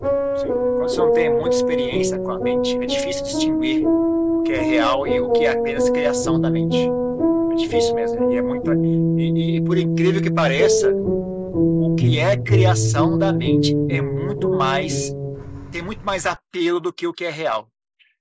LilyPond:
\new Staff \with { instrumentName = "tuba" } { \time 4/4 \tempo 4 = 125 cis'4 b4 ais4 b4 | fis4 b4 cis'4 dis'4 | e'4. dis'8 cis'8 b8 ais4 | b4 e4 b4 e'4 |
ais4 b4 e2~ | e2 a8 g8 fis4 | e4 b,4 a,4 e4 | d4 cis4 fis4 cis4 | }